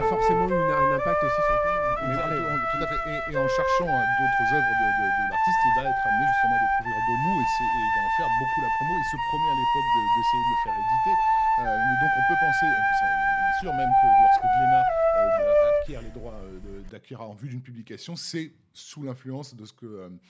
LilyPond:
\new Staff \with { instrumentName = "flute" } { \time 4/4 \tempo 4 = 121 a'4 c''4 d''2 | e''2~ e''8. c''4 g''16~ | g''2~ g''8. a''4 g''16~ | g''4.~ g''16 a''2~ a''16~ |
a''2~ a''8 ais''4.~ | ais''4. a''2 g''8~ | g''2.~ g''8 fis''8 | g''4 fis''4 e''4 d''4 | }